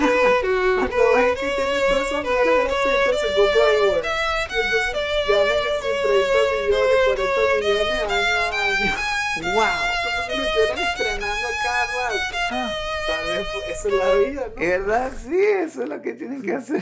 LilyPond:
\new Staff \with { instrumentName = "violin" } { \time 4/4 \tempo 4 = 134 b'4 fis'4 b'4 cis''4~ | cis''4 b'4 cis''4 d''4~ | d''4 e''4 fis''4 d''4~ | d''4 cis''2 c''4 |
cis''4 dis''4 f''4 g''4 | gis''4 f''2 dis''4 | f''8 fis''8 gis''2 fis''8 f''8 | dis''2. cis''4 | }